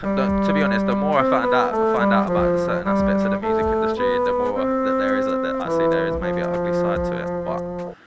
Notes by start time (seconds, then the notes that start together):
0.03 G3
1.16 C4
1.40 B3
1.70 A3
1.98 G3
2.26 F3
2.83 G3
3.41 A3
3.95 B3
4.54 C4
5.64 E3
6.20 F3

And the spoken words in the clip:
the, to be honest, the more I find out find out about certain aspects of the music industry, the more that there is a, that I see there is maybe an ugly side to it. But